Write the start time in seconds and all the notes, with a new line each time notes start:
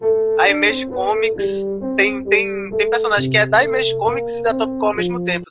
0.01 A3
0.46 D4
0.68 C4
0.91 B3
1.11 A3
1.37 G3
1.80 C4
2.25 G3
2.71 A3
3.17 C3
3.59 A3
4.06 A#3
4.49 C4
4.96 F3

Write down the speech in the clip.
A Image Comics. Tem, tem, tem personagem que é da Image Comics e da Top Cow ao mesmo tempo.